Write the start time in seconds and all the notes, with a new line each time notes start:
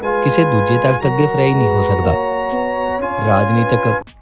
0.00 G#3 F4 B4 G#5
1.00 F#3 F#4 A#4 A#5
1.52 G#3 B4
2.01 A#3 C#5
2.51 B3
2.98 C#4 F4 G#5
3.53 B4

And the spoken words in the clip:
ਕਿਸੇ ਦੂਜੇ ਤਖਤ ਅੱਗੇ ਫਰਾਈ ਨਹੀਂ ਹੋ ਸਕਦਾ। ਰਾਜਨੀਤਿਕ,